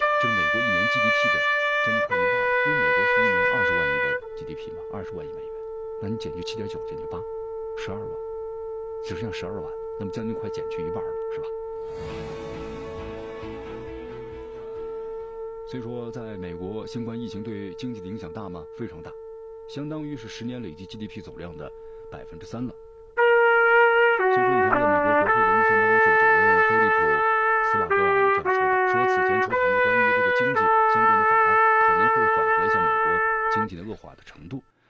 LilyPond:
\new Staff \with { instrumentName = "trumpet" } { \time 4/4 \tempo 4 = 57 d''2 b'2 | a'1~ | a'1~ | a'1~ |
a'1~ | a'2 ais'4 fis'8 d'8 | a'2~ a'8 g'8 fis'4 | b'4 a'2. | }